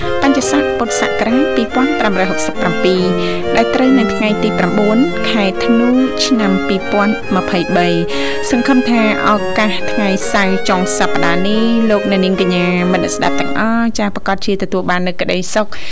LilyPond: <<
  \new Staff \with { instrumentName = "violin" } { \time 4/4 \tempo 4 = 141 c''8 d''8 dis''4 f''4 dis''4 | f''4 g''4 f''4 dis''4 | d''4 e''4 f''2~ | f''4 cis''4 dis''4 f''4 |
g''4 gis''2 ais''4 | gis''4 f''4 ais''4 gis''4 | fis''2 f''4 dis''4~ | dis''4 cis''4 dis''4 f''4 | }
  \new Staff \with { instrumentName = "clarinet" } { \time 4/4 gis'8 ais'8 c''4 d''4 c''4 | ais'2 c''4 a'4 | ais'2 a'2 | c''4 ais'4 gis'2 |
ais'4 gis'4 c''4 cis''4 | c''4 cis''2 c''4 | cis''4 dis''4~ dis''16 cis''4.~ cis''16 | c''4 ais'4 gis'2 | }
  \new Staff \with { instrumentName = "horn" } { \time 4/4 f'4 g'4 gis'4 g'4 | f'4 dis'4 c'4 f'4~ | f'4 g'4 c'2 | f'2 dis'4 cis'4~ |
cis'4 dis'4 gis'2~ | gis'2 fis'8 f'8 dis'4 | ais'4 gis'2 ais'4 | gis'4 f'8 fis'8 dis'4 cis'4 | }
  \new Staff \with { instrumentName = "double bass" } { \time 4/4 f'4 c'4 b4 c'4 | d'4 dis'4 a4 f4 | ais4 g4 f2 | a4 ais4 c'4 cis'4 |
ais4 c'4 gis4 cis'8 dis'8 | gis4 cis'4 fis4 gis4 | ais4 c'4 cis'4 fis4 | gis4 ais4 c'4 cis'4 | }
>>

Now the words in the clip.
បញ្ញស័កពុទ្ធសករាជ2567 ដែលត្រូវនៅថ្ងៃទី 9ខែធ្នូ ឆ្នាំ 2023 3សង្ឃឹមថាឱកាសថ្ងៃសៅរ៍ចុងសប្តាហ៍នេះលោកអ្នកនាងកញ្ញាមិត្តស្ដាប់ទាំងអស់ចាប្រកាសជាទទួលបាននូវក្តីសុខ